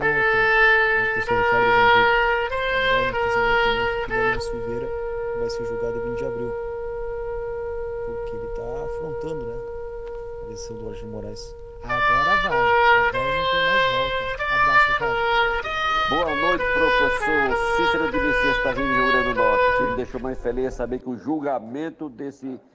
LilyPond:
\new Staff \with { instrumentName = "oboe" } { \time 4/4 \tempo 4 = 96 a'2 ais'2 | c''4 ais'4. a'8 ais'4~ | ais'1~ | ais'1~ |
ais'2. d''4 | ais'4 c''2 d''4 | ais'4 dis''4 cis''8 b'4 gis'8 | ais'4 b'4 cis''4 b'4 | }